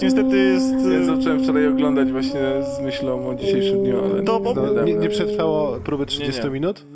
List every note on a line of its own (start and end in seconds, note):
0.00 2.26 C4
2.26 3.40 C#4
3.42 4.55 G3
4.56 5.70 G#3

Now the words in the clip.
Niestety jest... Ja e, zacząłem wczoraj oglądać właśnie z myślą o dzisiejszym dniu, ale To po- nie, No, nie, nie przetrwało próby 30 Nie, nie. minut?